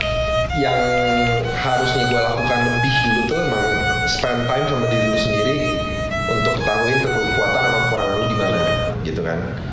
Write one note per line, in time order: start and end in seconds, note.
0.00 0.47 D#5
0.49 1.42 F5
1.44 2.37 F#5
2.37 3.30 G#5
3.30 4.23 F#5
4.23 6.10 D#5
6.10 6.57 E5
6.60 7.06 G#5
7.06 7.97 F#5
7.97 8.91 D#5